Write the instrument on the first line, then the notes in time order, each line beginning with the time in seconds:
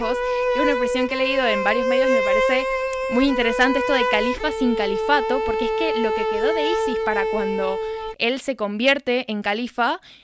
violin
0.00 B4
1.09 C5
3.27 B4
4.38 A4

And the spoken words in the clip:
vos, que es una expresión que he leído en varios medios y me parece muy interesante esto de califa sin califato, porque es que lo que quedó de ISIS para cuando él se convierte en califa